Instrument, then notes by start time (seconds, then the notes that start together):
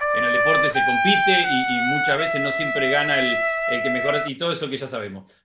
trumpet
0.00 D5
0.74 G5
1.43 F#5
2.17 E5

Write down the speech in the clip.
en el deporte se compite y, muchas veces no siempre gana el, el que mejor y todo eso que ya sabemos.